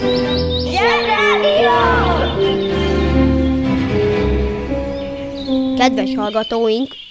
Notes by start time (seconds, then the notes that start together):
0.00 B3
0.78 A#3
1.15 G#3
1.56 A#3
2.34 G3
3.12 C4
3.89 G#3
4.68 C#4
5.46 C4